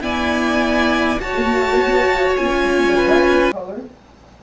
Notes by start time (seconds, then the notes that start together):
0.00 B3 E4 D5 G#5
1.19 F#4 C#5 A5
2.36 C#4 F4 G#5
2.95 B4